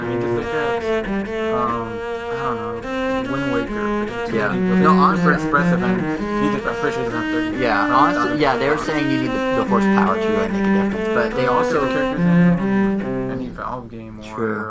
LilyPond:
\new Staff \with { instrumentName = "cello" } { \time 4/4 \tempo 4 = 143 ais,4 ais4 a8 g8 a4 | ais2~ ais8. c'4 cis'16~ | cis'8. gis4 ais8 gis8 fis4~ fis16~ | fis16 f8 dis8 f8 fis8 dis8 gis4 ais16~ |
ais4 dis'4 d'2 | ais4 dis'4 c'4 g4 | a4 g4 a4 b4 | c'4 f4 g4 c4 | }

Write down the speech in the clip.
I mean, just look at, um, I don't know, Wind Waker. Freaking Toon Yeah. Link was like No, super expressive, and he did, I'm pretty sure he doesn't have thirty. Yeah, honestly, yeah, they were saying you need the, the horsepower to really make a difference, but I they mean, also look at the characters in um any Valve game or True.